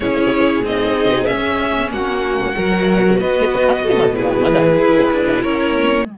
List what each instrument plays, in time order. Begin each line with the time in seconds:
0.00 cello C#4, viola E4, violin G#4 C#5
0.63 cello C4, viola D#4, violin D#5
1.26 cello C#4, viola C#4, violin E5
1.90 cello A#3, violin F#4 F#5
2.53 cello F#3, viola F#4, violin A#4
3.19 cello B3, violin B4 D#5
3.83 cello B2, violin A4
4.14 viola E4, violin G#4 B4
4.47 cello E3
4.79 cello E4
5.12 cello D4
5.42 cello C#4, violin A#4 C#5